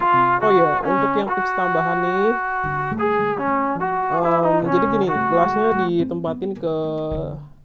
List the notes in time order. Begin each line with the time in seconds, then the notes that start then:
0.00 F4
0.41 F#4
0.84 C#4
1.28 F#4
2.98 G#4
3.37 C#4
3.80 F#4
4.24 E4
4.42 D#4
4.64 C#4
5.07 F#4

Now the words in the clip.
Oh ya, untuk yang tips tambahan nih, um, jadi gini, gelasnya ditempatin ke